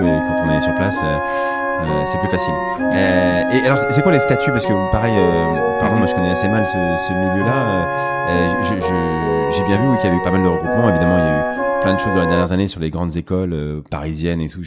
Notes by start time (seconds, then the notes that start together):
0.00 C4 D#4 D#5 G#5
0.92 C#4 F4 C#5
1.85 F#3 F#4 A#5
2.34 F4
2.77 C4 D#4 D#5 G#5
3.69 C#4 G#4 C#5 F5
4.62 F#3 F#4 A#5
5.12 G#3
5.54 A#3 G#5
6.01 B3
6.48 C#4
7.38 C#3 F4
8.32 B3
8.79 A#3 F#4 A#5
9.20 G#3 B4
9.71 F#3 C#5
10.19 A#4
10.62 B3 D#5 G#5
11.56 C#4 F4 C#5
12.03 B4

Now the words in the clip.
Et quand on est sur place euh, c'est plus facile. Euh, et alors, c'est quoi les statuts? Parce que pareil, euh, pardon, mm-hmm. moi je connais assez mal ce, ce milieu-là. Euh, euh, j'ai je, j'ai bien vu oui, qu'il y avait eu pas mal de regroupements. Évidemment, il y a eu plein de choses dans les dernières années sur les grandes écoles parisiennes et tout.